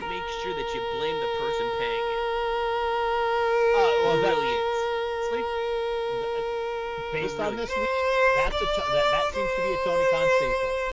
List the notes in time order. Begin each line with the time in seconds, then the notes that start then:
0.00 A#4
7.68 C5
8.51 D5
9.32 C5